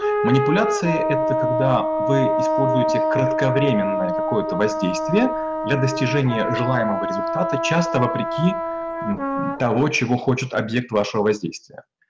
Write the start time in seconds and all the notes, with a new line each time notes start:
0.00 G#4
0.83 D#4
6.28 E4
9.16 C#4